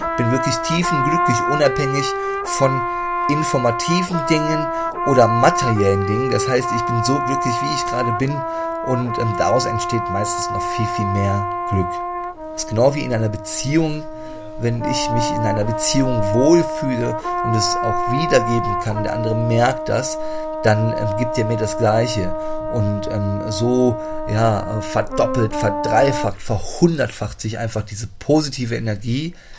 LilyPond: \new Staff \with { instrumentName = "trombone" } { \time 4/4 \tempo 4 = 73 e'4 f'4 g'4 f'4~ | f'4 e'4 f'4 g'4 | f'2 e'4 f'4~ | f'2. dis'4~ |
dis'2 d'4 dis'4~ | dis'4 f'2 dis'4~ | dis'1~ | dis'2~ dis'8 c'8 d'4 | }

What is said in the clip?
bin wirklich tiefenglücklich, unabhängig von informativen Dingen oder materiellen Dingen. Das heißt, ich bin so glücklich, wie ich gerade bin und ähm, daraus entsteht meistens noch viel, viel mehr Glück. Das ist genau wie in einer Beziehung, wenn ich mich in einer Beziehung wohlfühle und es auch wiedergeben kann, der andere merkt das, dann ähm, gibt er mir das Gleiche. Und ähm, so ja, verdoppelt, verdreifacht, verhundertfacht sich einfach diese positive Energie.